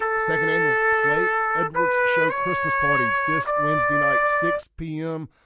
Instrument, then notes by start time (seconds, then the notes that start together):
trumpet
0.00 A4
1.74 B4
2.29 C#5
3.46 D5